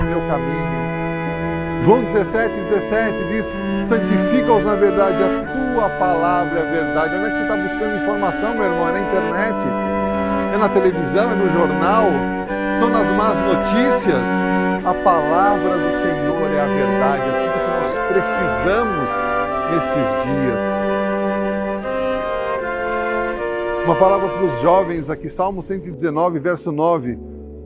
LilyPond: <<
  \new Staff \with { instrumentName = "clarinet" } { \time 4/4 \tempo 4 = 77 b'2. cis''4~ | cis''4 d''4 e''4 fis''4~ | fis''1 | e''2 fis''2 |
g''8 fis''8 e''4 fis''4 d''4~ | d''2 e''4 f''4 | g''8 f''8 e''4 d''2 | dis''4 f''4 d''2 | }
  \new Staff \with { instrumentName = "flute" } { \time 4/4 gis'2. a'4~ | a'1~ | a'2. b'4~ | b'2 ais'2 |
b'2 ais'4 fis'4~ | fis'4 b'4 c''2 | d''4. c''8 b'2 | c''2 ais'2 | }
  \new Staff \with { instrumentName = "cello" } { \time 4/4 e'1~ | e'4 d'4. cis'8 d'4~ | d'1~ | d'4 cis'8 b8 cis'2 |
d'4 cis'8 b8 cis'4 d'4~ | d'4 g'2 a'4 | g'1~ | g'4 f'2. | }
  \new Staff \with { instrumentName = "cello" } { \time 4/4 e2. a4~ | a8 g8 fis8 d8 a4 d4~ | d4 d'4. cis'8 b8 a8 | g2 fis2 |
g2 fis4 b4~ | b4 g4 c'8 b8 a4 | b4 c'4 g2 | c'8 ais8 a4 ais2 | }
>>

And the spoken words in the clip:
o meu caminho. João 17, 17 diz: santifica-os na verdade, a tua palavra é a verdade. Onde é que você está buscando informação, meu irmão? É na internet? É na televisão? É no jornal? São nas más notícias? A palavra do Senhor é a verdade, é tudo que nós precisamos nestes dias. Uma palavra para os jovens aqui, Salmo 119, verso 9